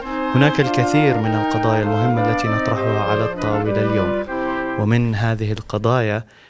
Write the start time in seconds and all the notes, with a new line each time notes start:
0.00 C4 D#4 C5 G#5
0.60 D4 F4 F5
0.92 A#4
1.21 D#4 G5
1.81 A3 C5 F5
2.12 B3 D4 D5
2.42 C4 D#4 D#5
2.73 G4 C5
3.01 F3 G#4 D5
3.33 D4 B4 D#5
3.49 A4 F5
3.64 G3 G4 B4 D5
3.94 F4
4.25 C3 E4 G4 C5